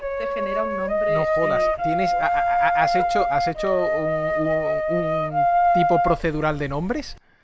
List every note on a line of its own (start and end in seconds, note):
0.00 0.88 C#5
0.88 1.76 D#5
1.77 3.54 F5
3.54 5.29 D#5
5.29 6.18 F5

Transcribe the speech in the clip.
te genera un nombre. No jodas, eh, tienes, a- a- a- has hecho, has hecho un, un- un tipo procedural de nombres.